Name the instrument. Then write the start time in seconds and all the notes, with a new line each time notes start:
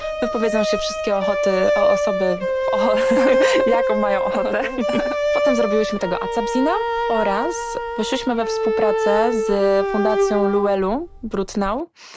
violin
0.00 D#5
1.20 D5
2.40 C5
4.79 D5
5.99 A#4
8.39 A4
9.58 G4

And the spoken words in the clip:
wypowiedzą się wszystkie ochoty o osoby, o, jaką mają ochotę. Potem zrobiłyśmy tego Acapzina oraz wyszliśmy we współpracę z Fundacją Luelu Brutnau